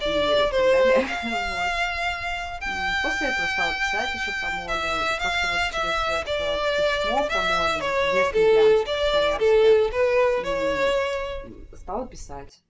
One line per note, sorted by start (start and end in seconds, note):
0.00 0.51 D5
0.51 1.03 C5
1.07 2.60 F5
2.60 4.67 G5
4.67 5.19 E5
5.19 5.71 F5
5.72 6.24 E5
6.26 7.29 D5
7.29 7.80 E5
7.80 8.32 C#5
8.33 8.85 A4
8.86 9.38 D5
9.38 9.91 A4
9.91 10.43 B4
10.43 11.48 C#5